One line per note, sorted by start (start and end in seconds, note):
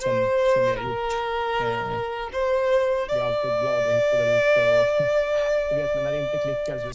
0.00 0.76 C5
0.76 2.30 A#4
2.33 3.08 C5
3.08 6.92 D5